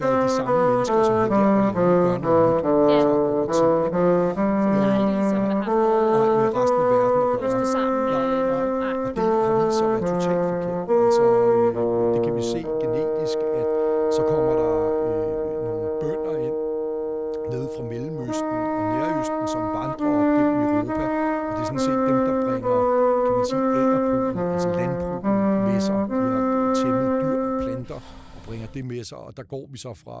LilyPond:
\new Staff \with { instrumentName = "bassoon" } { \time 4/4 \tempo 4 = 69 c'8 b8 a8 g8 f8 e8 d4 | e8 f8 g4. a4 b8~ | b8 c'2 a4 f8~ | f8 ais4 ais,4 dis4.~ |
dis1~ | dis4 dis'2 d'4 | dis'4 c'4 b4 c'4 | f4 g4 c'2 | }